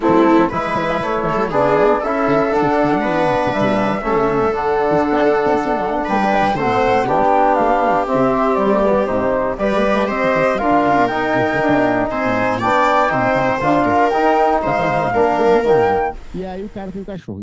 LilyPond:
<<
  \new Staff \with { instrumentName = "flute" } { \time 4/4 \tempo 4 = 119 a'4 b'4 cis''4 d''4 | e''4 fis''2 e''4~ | e''4 fis''2. | g''4 fis''4 g''4 f''4 |
e''4 d''4 c''4 d''4 | dis''4 f''4 g''2 | gis''4 g''2 f''4 | g''4 f''2 g''4 | }
  \new Staff \with { instrumentName = "viola" } { \time 4/4 e'4 b'4. a'8 gis'4 | a'2 b'2 | a'1 | b'4 c''4 g'2~ |
g'2. b'4 | c''4 ais'2. | c''4 d''4 c''4. ais'8~ | ais'4 c''4 ais'2 | }
  \new Staff \with { instrumentName = "trombone" } { \time 4/4 c'4 e'2 d'4 | e'4 d'2. | cis'4 d'2.~ | d'4 c'4 d'2 |
c'4. b8 dis'4 g'4~ | g'4 f'4 dis'2~ | dis'4 d'4 dis'4 f'4 | dis'2 d'4 ais4 | }
  \new Staff \with { instrumentName = "bassoon" } { \time 4/4 a4 gis4 a4 b4 | cis'4 d'4 b4 g4 | a4 d2. | g4 a4 b2 |
c'4 g4 c4 g4 | c'4 d'4 dis'4 d'4 | c'4 b4 c'4 d'4 | dis'4 gis4 ais4 dis4 | }
>>